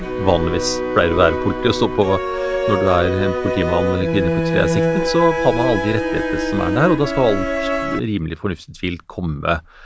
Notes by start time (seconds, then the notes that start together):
0.00 B2 D#4 F#4 B4
2.01 A#3 F#4 C#5
2.99 B3 B4 D#5
3.99 E3 E4 G#5
5.04 E4
5.98 D#4
6.98 C#4 C#5 E5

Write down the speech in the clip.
vanligvis pleier å være politi og stå på når du er en politimann eller kvinne plutselig er siktet, så har man alle de rettigheter som er der, og da skal all rimelig fornuftig tvil komme